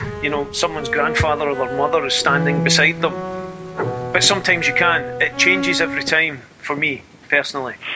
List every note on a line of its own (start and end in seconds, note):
0.02 0.77 G#3
0.77 1.50 A#3
1.50 2.26 B3
2.28 3.03 E3
3.03 3.79 F#3
3.82 4.57 B2
4.57 5.31 B3
5.31 6.07 C#4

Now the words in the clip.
you know someone's grandfather or their mother is standing beside them, but sometimes you can. It changes every time for me personally.